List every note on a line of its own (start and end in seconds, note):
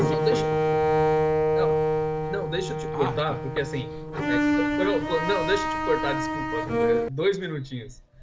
0.00 4.17 D#3
4.19 5.01 D4
5.01 6.68 D#4
6.69 7.08 A#3